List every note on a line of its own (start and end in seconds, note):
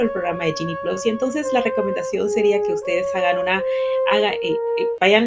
0.01 1.42 C#5
1.42 2.13 C5
2.14 2.81 G#4
2.81 3.53 C#5
3.56 4.27 C5
4.28 4.98 A#4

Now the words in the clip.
del programa de Genie Plus. Y entonces la recomendación sería que ustedes hagan una, haga, eh, eh, vayan